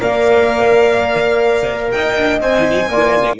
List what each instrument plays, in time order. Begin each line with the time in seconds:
0.00 double bass A#3, trombone A#4, horn D5, violin F5
1.91 double bass D#4, horn D#5, violin G5
2.17 double bass D4
2.40 double bass C4, trombone C5, violin G#5
2.88 double bass A#3, trombone F4, horn D5